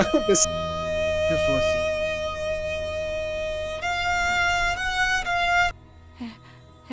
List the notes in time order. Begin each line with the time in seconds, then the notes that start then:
0.01 D#5
3.81 F5
4.76 F#5
5.24 F5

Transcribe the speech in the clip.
aconteça. Eu sou assim. É,